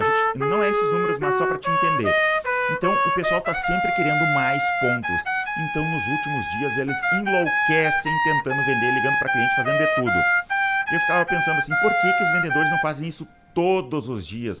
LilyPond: \new Staff \with { instrumentName = "trumpet" } { \time 4/4 \tempo 4 = 149 a'4 gis'2 fis'4 | cis''4 dis''4 b'4 cis''4 | dis''8 e''16 fis''16 f''2.~ | f''8 gis''8 fis''8 gis''2~ gis''8~ |
gis''4 fis''8 f''8 g''8 gis''4 g''8 | ais''4 gis''2 g''4 | dis''4 f''4 g''4 gis''4 | g''4 f''2 g''4 | }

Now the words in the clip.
A gente não é esses números, mas só para te entender. Então, o pessoal está sempre querendo mais pontos. Então, nos últimos dias, eles enlouquecem tentando vender, ligando para cliente, fazendo de tudo. Eu ficava pensando assim, por que, que os vendedores não fazem isso todos os dias?